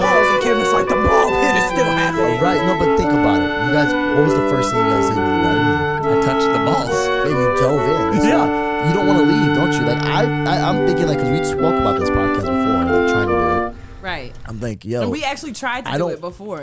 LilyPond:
<<
  \new Staff \with { instrumentName = "oboe" } { \time 4/4 \tempo 4 = 140 d''4 fis''4 d''4 a''4 | g''4 e''2 fis''4~ | fis''2 e''2 | fis''2 e''2 |
fis''4 d''4 e''4 fis''4~ | fis''1~ | fis''2 f''4 e''4 | d''4 e''4 f''4 d''4 | }
  \new Staff \with { instrumentName = "saxophone" } { \time 4/4 b'4 cis''4 b'2~ | b'4 a'2.~ | a'4 b'2 a'4~ | a'1 |
cis''4 b'4 a'2~ | a'1~ | a'4 g'2.~ | g'2 f'2 | }
  \new Staff \with { instrumentName = "clarinet" } { \time 4/4 fis'2. b4 | e'4. d'8 e'8 cis'8 d'4~ | d'2. cis'4 | d'2 cis'2 |
fis'4. g'8 fis'8 e'8 d'4~ | d'1~ | d'2. c'4 | d'4 c'2 ais4 | }
  \new Staff \with { instrumentName = "tuba" } { \time 4/4 b4 ais4 b8 a8 g8 fis8 | e4 a8 b8 cis'8 a8 d'4~ | d'8 cis'8 b8 a8 g4 a8 g8 | fis8 e8 d4 a2 |
ais4 b4 cis'4 d'4~ | d'4 d2.~ | d4 b2 c'4 | b4 c'4 a4 ais4 | }
>>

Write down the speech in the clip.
balls? And Kevin's like, the ball pit is still happening. Oh, right. No, but think about it. You guys, what was the first thing you guys did when you got in here? I touched the balls. Yeah, you dove in. That's Yeah. why. You don't want to leave, don't you? Like I, I I'm thinking like because we spoke about this podcast before, like trying to do it. Right. I'm thinking, yo, And we actually tried to I do don't- it before.